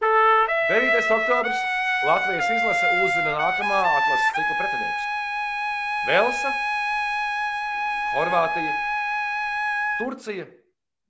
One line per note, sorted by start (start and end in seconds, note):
0.01 0.47 A4
0.47 1.43 E5
1.43 2.39 F#5
2.39 3.35 F5
3.38 3.61 F#5
3.61 3.84 G#5
3.84 4.32 A5
4.33 10.09 G#5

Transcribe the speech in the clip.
9. oktobris. Latvijas izlase uzzina nākamā atlases cikla pretiniekus. Velsa, Horvātija, Turcija